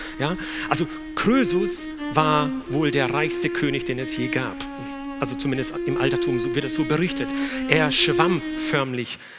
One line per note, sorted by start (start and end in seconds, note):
0.00 1.32 D#4
1.32 1.76 F4
1.77 1.98 D#4
1.98 2.16 D4
2.16 2.60 C4
2.67 3.98 F4
3.98 4.41 D#4
4.41 5.51 C#4
5.54 5.72 D#4
5.72 6.57 F4
6.57 7.01 D#4
7.06 7.49 C#4
7.49 7.93 C4
7.98 8.36 F4
8.36 8.80 D#4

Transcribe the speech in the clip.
Ja? Also Krösus war wohl der reichste König, den es je gab. Also zumindest im Altertum wird es so berichtet. Er schwamm förmlich